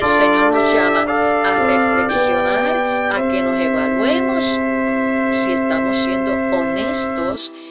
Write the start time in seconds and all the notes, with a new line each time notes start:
0.00 D4 F4 A4 D5
0.52 G4 E5
1.05 A4 D5 F5
1.58 C4
2.09 B3 G4 G5
3.14 C4 C5 E5